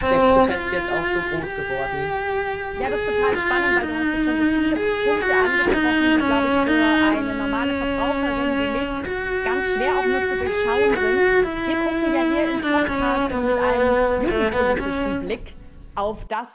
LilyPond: \new Staff \with { instrumentName = "cello" } { \time 4/4 \tempo 4 = 126 c'4 f'2 g'4~ | g'2 gis'4 f'4 | dis'2 gis'4 fis'8 f'8 | dis'4 cis'4 dis'4 cis'4~ |
cis'2. fis'4~ | fis'2 gis'4 fis'4 | e'2~ e'8 d'8 cis'4 | b2 a8 b8 cis'4 | }